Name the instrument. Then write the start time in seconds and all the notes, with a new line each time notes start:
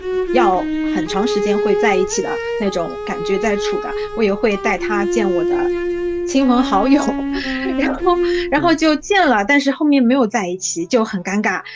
viola
0.00 F#4
0.27 F4
0.54 D#4
1.05 G#4
2.11 A#4
2.64 G#4
4.51 G4
4.77 F4
6.36 C#4
7.42 C4
7.99 F4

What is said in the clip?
要很长时间会在一起的那种感觉在处的，我也会带他见我的亲朋好友，然后然后嗯就见了，但是后面没有在一起，就很尴尬。